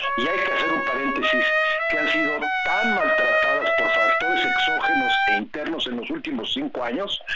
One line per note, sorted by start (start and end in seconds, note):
0.01 1.21 C#5
1.21 1.78 D#5
1.78 2.38 E5
2.41 3.00 F#5
3.00 3.60 D#5
3.60 4.20 E5
4.20 4.80 F#5
4.82 5.39 G5